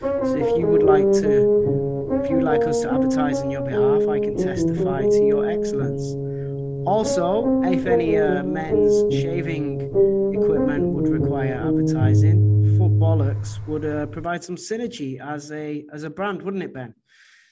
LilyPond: \new Staff \with { instrumentName = "tuba" } { \time 4/4 \tempo 4 = 145 cis'8 c'8 ais8 gis8 g4 gis4 | cis4 cis'8 c'8 ais4 c'4 | cis'4 gis4. fis8 e8 fis8 | gis2 cis2~ |
cis4 cis'4 c'4 ais8 gis8 | fis4 gis4 cis2 | g4 gis8 c'8 f8 dis8 cis4 | dis4 gis,2. | }